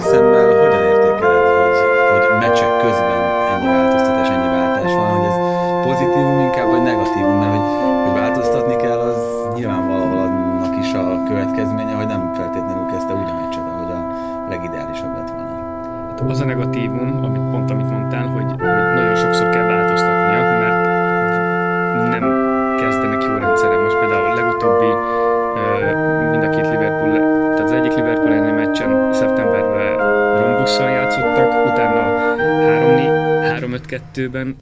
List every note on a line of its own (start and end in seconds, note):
0.00 1.18 G3
0.00 1.20 A#3
0.00 1.20 A#4
0.00 1.21 D#5
1.18 2.38 A3
1.18 3.60 F4
1.18 2.40 C5
1.18 2.41 F5
2.40 3.61 A#3
2.40 3.60 D5
2.40 4.81 G5
3.60 4.80 C4
3.60 4.80 E4
3.60 7.21 C5
4.80 6.00 F3
4.80 9.60 F4
4.80 8.40 A5
6.00 6.60 F4
6.63 7.18 E4
7.18 7.78 D4
7.18 9.60 D5
7.79 8.39 C4
8.40 9.59 A#3
8.40 18.60 G5
9.59 16.19 C4
9.59 18.58 E4
9.59 24.60 C5
16.21 18.61 C3
18.58 22.19 F3
18.58 22.18 A4
18.58 22.20 F5
22.19 23.39 C4
22.19 23.41 G4
22.19 23.40 E5
23.41 24.61 A3
23.41 25.81 F4
23.41 24.61 F5
24.61 25.80 A#3
24.61 28.79 A#4
24.61 25.80 D5
25.80 27.00 D#3
25.80 31.21 D#4
25.80 29.98 G5
27.00 28.19 D#4
28.19 28.79 D4
28.79 29.40 C4
28.79 31.19 C5
29.40 29.99 A#3
29.98 31.19 G#3
29.98 32.37 F5
31.20 32.40 A#3
31.20 32.38 D4
31.20 33.60 A#4
32.37 33.60 D#3
32.37 33.59 A#3
32.37 33.57 G5